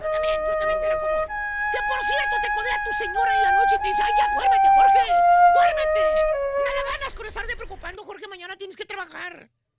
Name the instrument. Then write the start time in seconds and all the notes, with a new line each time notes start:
flute
0.00 D#5
1.28 G#5
3.14 G5
3.78 G#5
4.42 G5
5.07 F5
5.69 D#5
6.32 C#5